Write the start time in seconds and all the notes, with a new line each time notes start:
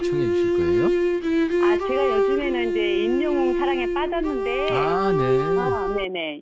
0.00 F4
1.23 E4
1.49 F4
1.79 G4
2.41 F4
4.23 G4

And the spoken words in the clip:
청해 주실 거예요? 아, 제가 요즘에는 이제 임영웅 사랑에 빠졌는데. 아, 네. 아, 네네.